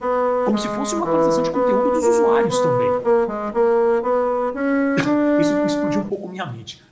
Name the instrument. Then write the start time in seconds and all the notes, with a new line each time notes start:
bassoon
0.00 B3
0.52 G#3
1.03 E3
1.52 B3
2.01 A#3
2.48 B3
3.04 A#3
3.27 G#3
3.53 A#3
4.02 B3
4.54 C#4
5.03 D4